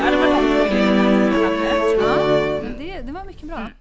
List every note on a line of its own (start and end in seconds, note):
0.00 0.33 B3
0.00 0.68 D4
0.00 0.67 F#4
0.00 1.30 D5
0.36 0.67 A3
0.67 1.32 G3
0.67 1.36 B3
0.67 1.96 E4
1.30 2.00 A3
1.30 1.95 C#5
1.37 2.67 A3
1.96 2.65 D3
1.96 2.61 F#4
1.96 2.65 D5